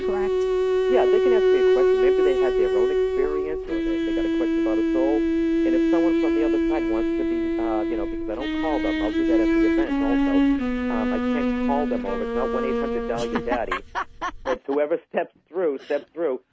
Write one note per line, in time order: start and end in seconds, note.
0.00 3.66 F#4
3.69 8.39 E4
8.39 9.13 D#4
9.13 9.86 E4
9.87 10.59 C#4
10.59 12.05 B3
12.06 13.53 A#3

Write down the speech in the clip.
Correct? Yeah, they can ask me a question. Maybe they had their own experience, or they they got a question about a soul. And if someone from the other side wants to be, uh, you know, because I don't call them, I'll do that at the event also. Um, I can't call them over. It's not one eight hundred dial your daddy. it's whoever steps through, steps through.